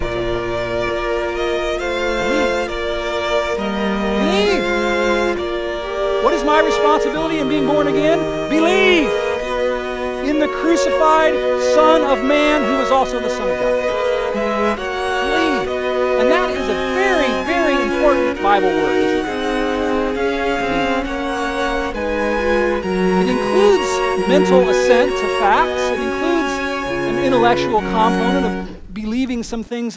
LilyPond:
<<
  \new Staff \with { instrumentName = "violin" } { \time 4/4 \tempo 4 = 67 d''4. dis''8 f''4 d''4 | dis''4 f''4 d''2 | dis''2.~ dis''8 cis''8~ | cis''8 dis''4 e''4 dis''4. |
e''8 fis''4 dis''4 gis''4.~ | gis''8 fis''2 f''4 fis''8~ | fis''8 gis''4 ais''2 gis''8 | ais''8 gis''2~ gis''8 fis''4 | }
  \new Staff \with { instrumentName = "violin" } { \time 4/4 ais'2 c''4 ais'4~ | ais'4 c''4 ais'2~ | ais'4. b'2 cis''8~ | cis''8 b'4 cis''4 b'4.~ |
b'8 cis''4 b'4 dis''4 cis''8 | b'8 ais'4 gis'2 cis''8~ | cis''8 b'4 ais'8 b'8 cis''8 ais'8 b'8 | cis''8 dis''8 cis''4. b'8 ais'4 | }
  \new Staff \with { instrumentName = "viola" } { \time 4/4 f'1 | ais4 f'4. g'8 gis'4 | g'4. gis'4 fis'4.~ | fis'2.~ fis'8 gis'8~ |
gis'8 fis'2. f'8~ | f'8 fis'4 dis'4 cis'4.~ | cis'8 dis'8 f'8 fis'2~ fis'8~ | fis'2 f'4 cis'4 | }
  \new Staff \with { instrumentName = "cello" } { \time 4/4 ais,4 ais4 a4 ais4 | g4 gis4 ais2 | dis4. gis8 ais8 b4 ais8~ | ais8 b4 ais4 b4 ais8 |
gis8 ais4 b4 c'4 cis'8~ | cis'8 dis'4 c'4 cis'8 c'8 ais8~ | ais8 gis4 fis8 gis8 ais8 fis8 b8 | ais8 b8 cis'4 cis4 fis4 | }
>>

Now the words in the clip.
What's our part? Believe. Believe. What is my responsibility in being born again? Believe in the crucified Son of Man who was also the Son of God. Believe. And that is a very, very important Bible word, isn't it? Believe. It includes mental assent to facts, it includes an intellectual component of believing some things